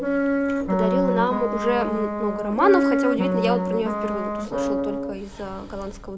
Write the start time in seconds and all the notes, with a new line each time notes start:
0.00 C#4
0.67 F#3
1.29 G#3
2.57 C#4
3.17 F#3
3.84 G#3
4.50 C#3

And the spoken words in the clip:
подарила нам уже много романов, хотя удивительно, я вот про нее впервые вот услышала только из а, голландского